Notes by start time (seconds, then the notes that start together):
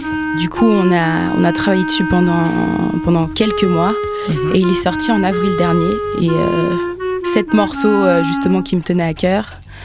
0.00 D#4
0.53 F4
0.97 D#4
3.38 G#4
4.32 F#4
4.59 F4
4.85 D#4
5.28 G#4
6.24 F4
6.96 F#4
7.20 F4
7.45 D#4
7.71 C#4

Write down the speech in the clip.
Du coup, on a, on a travaillé dessus pendant, pendant quelques mois et il est sorti en avril dernier. Et euh, sept morceaux euh, justement qui me tenaient à cœur,